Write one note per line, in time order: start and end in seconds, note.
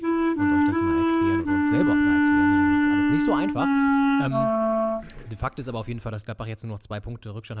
0.00 0.35 E4
0.35 0.71 D4
0.71 1.43 E4
1.44 3.56 D4
3.56 4.27 C#4
4.30 5.01 A3